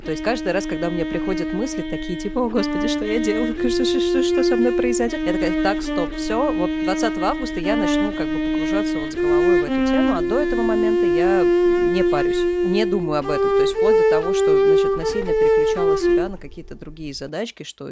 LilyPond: \new Staff \with { instrumentName = "viola" } { \time 4/4 \tempo 4 = 118 dis'1~ | dis'4 d'4 dis'4 f'4~ | f'2 dis'4. d'8 | dis'2. d'4 |
dis'2 f'4 c'4 | f'1~ | f'2 g'4 a'4 | g'4. a'16 ais'16 a'4 g'8 f'8 | }